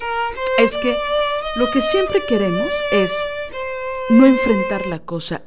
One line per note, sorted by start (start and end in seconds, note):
0.00 0.33 A#4
0.35 0.71 C5
0.71 1.41 D5
1.41 2.08 D#5
2.08 3.49 D5
3.52 4.93 C5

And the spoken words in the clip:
es que lo que siempre queremos es no enfrentar la cosa.